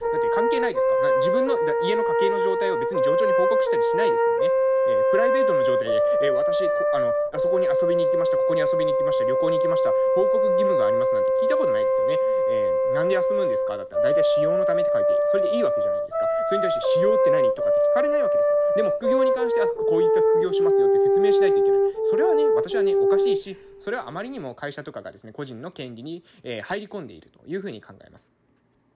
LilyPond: \new Staff \with { instrumentName = "horn" } { \time 4/4 \tempo 4 = 82 ais'4 c''4 ais'2 | c''4 ais'4 c''2 | d''2 c''2~ | c''1~ |
c''2. d''4~ | d''2 e''4 c''4 | d''2 c''8 ais'8 a'4 | g'2 a'4 g'4 | }